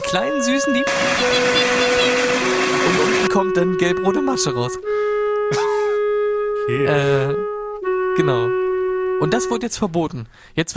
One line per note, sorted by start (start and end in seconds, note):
0.00 1.19 C#5
1.19 2.39 B4
2.41 4.81 F#4
4.82 7.82 G#4
7.82 9.62 F#4